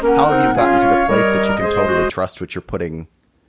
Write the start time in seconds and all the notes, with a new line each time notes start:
0.00 A#3 C#4 A#4 F#5
0.27 C4 D#4
0.54 C#4 F4 G#4 F5
0.80 C#5
1.07 G3 A#4 D#5
1.47 A#4
1.60 G#3 G#4 C5
1.85 F#4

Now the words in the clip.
How have you gotten to the place that you can totally trust what you're putting,